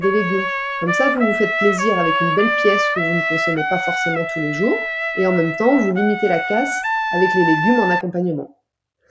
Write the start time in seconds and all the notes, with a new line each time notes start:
0.01 C#5
0.86 D5
1.19 E5
1.78 C#5
2.37 D5
2.95 E5
3.56 F#5
4.15 E5
5.95 F#5
6.83 A5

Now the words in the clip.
des légumes. Comme ça, vous vous faites plaisir avec une belle pièce que vous ne consommez pas forcément tous les jours et en même temps, vous limitez la casse avec les légumes en accompagnement.